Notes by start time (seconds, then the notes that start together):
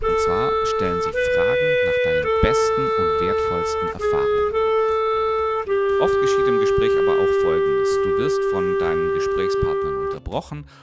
0.02 A4
1.13 B4
2.24 A4
3.99 G#4
4.51 A4
5.66 G4